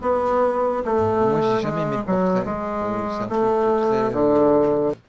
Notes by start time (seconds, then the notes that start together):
0.01 B3
0.84 A3
1.62 G#3
2.06 F#3
2.44 G#3
3.29 A3
4.12 D3